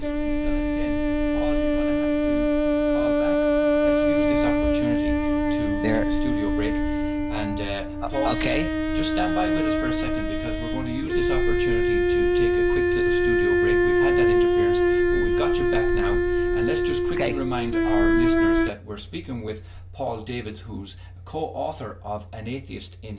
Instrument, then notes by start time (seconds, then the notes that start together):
viola
0.00 D4
8.11 D#4
11.08 F4
17.72 E4